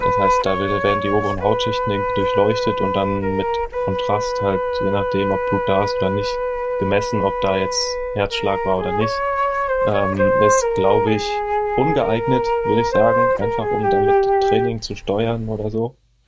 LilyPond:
\new Staff \with { instrumentName = "flute" } { \time 4/4 \tempo 4 = 130 b'4 cis''2 b'4~ | b'2. ais'4 | b'1~ | b'1~ |
b'2 ais'4 gis'8 cis''8~ | cis''4 c''8 cis''8 c''4 ais'4 | gis'2 ais'2 | c''4 ais'8 gis'8 g'2 | }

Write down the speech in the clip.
Das heißt, da werden die oberen Hautschichten irgendwie durchleuchtet und dann mit Kontrast halt, je nachdem, ob Blut da ist oder nicht, gemessen, ob da jetzt Herzschlag war oder nicht. Ähm, ist, glaube ich, ungeeignet, würde ich sagen, einfach um damit Training zu steuern oder so.